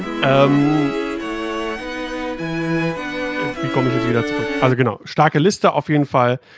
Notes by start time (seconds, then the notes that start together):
0.00 G#3 B3 E4 E5
0.29 F#4
0.58 C#4 E4 G#4
1.18 A3 C#5 F#5
1.78 B3 D#4 B4
2.36 E3 E4 G#5
2.95 B3 D4 F#5
3.54 C#4 E4 E5
3.85 A4
4.13 D4 F#5
4.44 C#4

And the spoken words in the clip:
Ähm, jetzt, wie komme ich jetzt wieder zurück? Also genau, starke Liste auf jeden Fall.